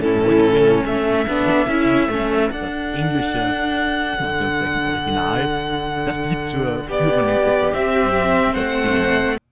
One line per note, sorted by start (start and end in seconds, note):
0.00 0.83 A2
0.00 1.26 C#4
0.00 0.85 E4
0.00 0.84 A4
0.84 1.26 A3
0.84 6.87 A4
0.84 2.50 E5
1.28 1.67 B3
1.28 1.68 D4
1.67 2.08 C#4
1.67 2.09 E4
2.08 2.50 A3
2.08 2.51 C#4
2.50 4.17 D4
2.50 7.72 D4
2.50 6.87 F#5
4.18 6.89 D3
6.87 7.72 B3
6.87 8.52 G4
6.87 7.73 D5
7.72 9.38 C4
7.72 8.55 C4
7.72 8.54 E5
8.52 9.38 A3
8.52 9.35 C5
8.52 9.37 F#5